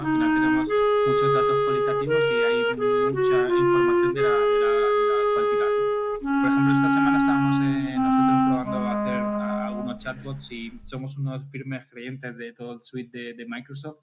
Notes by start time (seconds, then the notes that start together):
0.00 D#4
0.66 G#4
2.06 A#4
2.77 G#4
3.13 F#4
3.46 F4
4.13 G#4
6.21 C#4
7.91 C4
8.60 G#3